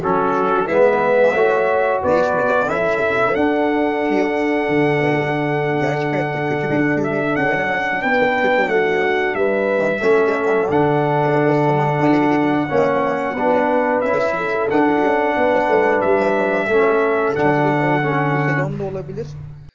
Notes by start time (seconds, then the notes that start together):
0.00 F#3 C#4 F#4 A4
0.67 G#3 B3 B4 E5
1.33 A3 F#4 C#5
2.02 B3 B4 D5
2.67 C#4 E4 A4 E5
3.32 D4 F#5
4.68 D3
6.69 D4
7.03 E5
7.36 C#4 F#5
8.01 B3 B4 G5
8.67 A3 F#4 F#5
9.34 G3 B4 E5
10.00 A3 C#4 A4
10.68 D3 D4 F#5
11.99 D4
12.68 A#3 C#4 C#5
13.33 B3 D4 B4
14.01 C#4 E4 E5
14.36 A4
14.69 D4 F#5
15.02 C#4
15.36 B3 B4
15.68 A3
16.01 G3 E5
16.67 A3 C#4 A4
17.35 D3 D4 F#5
18.02 C#4